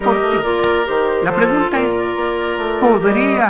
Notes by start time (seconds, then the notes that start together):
0.00 G3 G4 A#4 D#5
0.21 A3
0.43 A#3 F4 D5
0.84 D#3 G4 C5
1.27 F3 F4 A4
1.71 A#2 A#4 D5
2.15 A#3
2.57 A3
2.97 G3 G4
3.03 D#5